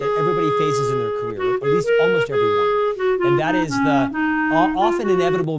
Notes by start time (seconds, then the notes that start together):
0.00 G#4
1.36 F#4
1.60 G#4
1.83 A#4
2.29 G#4
2.95 F#4
3.18 F4
3.42 D#4
3.67 C#4
4.10 D#4
4.77 F4
5.00 F#4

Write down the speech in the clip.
that everybody faces in their career, or at least almost everyone. And that is the often inevitable